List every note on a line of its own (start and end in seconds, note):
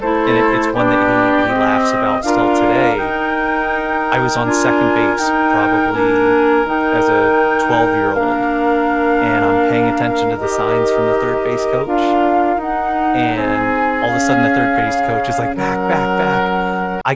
0.00 0.73 A3
0.00 0.75 E4
0.00 0.73 A4
0.00 0.75 C5
0.73 1.46 B3
0.73 1.48 D4
0.73 2.21 G4
0.73 1.48 D5
1.46 2.20 C4
1.46 2.22 C4
1.46 2.21 D#5
2.21 2.97 D4
2.21 2.94 F4
2.21 13.35 A#4
2.21 2.96 F5
2.94 4.42 D#4
2.94 4.45 G5
4.42 5.16 D4
4.42 5.20 F4
4.42 5.17 G#5
5.17 5.92 D#4
5.17 5.93 D#4
5.17 5.91 G5
5.92 6.65 A#3
5.92 6.66 D4
5.92 6.66 G#5
6.65 8.13 D#3
6.65 8.14 D#4
6.65 8.14 G5
8.13 10.35 A#3
8.13 10.38 D4
8.13 10.36 F5
10.35 11.83 D#3
10.35 11.85 G4
10.35 11.85 D#5
11.85 12.56 D4
11.85 12.59 F4
11.85 12.60 F5
12.56 13.30 D#4
12.56 14.05 D#4
12.56 13.34 F#5
13.35 14.09 C4
13.35 15.56 G#4
13.35 14.06 G#5
14.05 17.01 C#4
14.05 14.83 C#4
14.05 15.55 F5
14.83 15.55 C#3
15.55 17.01 F#3
15.55 17.01 A#4
15.55 17.01 F#5